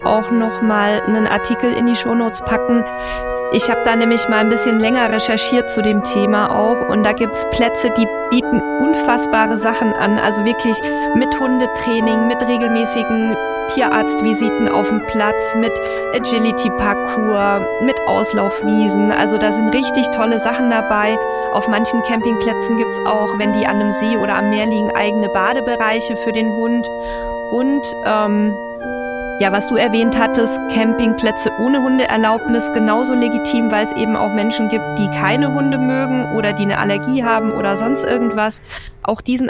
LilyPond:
<<
  \new Staff \with { instrumentName = "trumpet" } { \time 4/4 \tempo 4 = 50 cis''2 dis''4 f''4 | fis''4 d''4 e''4 fis''4 | a''2~ a''8 g''4 fis''8~ | fis''8 e''4 d''4 e''4 fis''8~ |
fis''8 g''4 a''4 ais''4 a''8~ | a''8 ais''2.~ ais''8 | g''2 a''4 fis''4~ | fis''2. e''4 | }
  \new Staff \with { instrumentName = "horn" } { \time 4/4 ais'2 b'2 | cis''4 b'4 a'2~ | a'2 d''4 a'4 | b'8 cis''4 b'4 a'4.~ |
a'8 d''4 c''4 ais'4 dis''8~ | dis''8 d''2.~ d''8~ | d''4 c''8 ais'8 a'2~ | a'2.~ a'8 g'8 | }
  \new Staff \with { instrumentName = "trombone" } { \time 4/4 fis'2. gis'4 | fis'2 e'4 d'4 | e'4 d'8 e'8 fis'4 e'8 fis'8 | gis'8 a'8 g'8 fis'4 e'4 d'8~ |
d'4 e'8 fis'4 g'4 c''8~ | c''8 f'2.~ f'8~ | f'8 d'8 e'2 d'4~ | d'2. cis'4 | }
  \new Staff \with { instrumentName = "tuba" } { \time 4/4 fis2 b4 ais8 gis8 | ais4 b4 cis'4 d'4 | cis'4 d'8 cis'8 b4 cis'8 d'8~ | d'8 a4 b4 cis'4 d'8~ |
d'8 b4 a4 g4 c'8~ | c'8 ais2.~ ais8 | b4 c'4 cis'4 d'4~ | d'4 d2 a4 | }
>>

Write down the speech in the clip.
auch nochmal einen Artikel in die Shownotes packen. Ich habe da nämlich mal ein bisschen länger recherchiert zu dem Thema auch und da gibt's Plätze, die bieten unfassbare Sachen an, also wirklich mit Hundetraining, mit regelmäßigen Tierarztvisiten auf dem Platz, mit Agility-Parcours, mit Auslaufwiesen. Also da sind richtig tolle Sachen dabei. Auf manchen Campingplätzen gibt's auch, wenn die an einem See oder am Meer liegen, eigene Badebereiche für den Hund. Und ähm, ja, was du erwähnt hattest, Campingplätze ohne Hundeerlaubnis genauso legitim, weil es eben auch Menschen gibt, die keine Hunde mögen oder die eine Allergie haben oder sonst irgendwas. Auch diesen